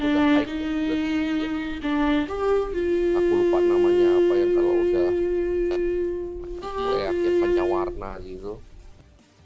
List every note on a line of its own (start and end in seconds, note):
0.00 0.45 D4
0.46 1.80 D#4
1.82 2.27 D4
2.28 2.73 G4
2.73 6.61 F4
6.61 7.06 G4
7.06 7.96 F4